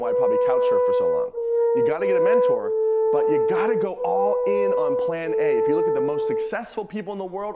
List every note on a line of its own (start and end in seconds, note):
0.00 1.30 B4
1.33 1.97 A#4
1.97 2.60 B4
2.60 3.90 A4
3.96 5.24 B4
5.24 6.54 A4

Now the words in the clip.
why I probably couch surf for so long. You got to get a mentor but you gotta go all in on plan A. If you look at the most successful people in the world